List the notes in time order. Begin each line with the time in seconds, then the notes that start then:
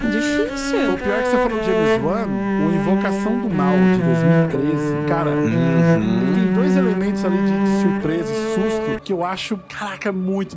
0.00 D4
0.49 C#4
1.00 B3
1.50 A3
2.00 G3
3.53 F#3
3.99 E3
4.53 D3
5.50 E3
6.01 F#3
7.00 G3
8.00 A3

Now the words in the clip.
O Difícil. pior é que você falou do James Wan, o Invocação do Mal de 2013. Cara, Uhum. ele tem dois elementos ali de, de surpresa e susto que eu acho, caraca, muito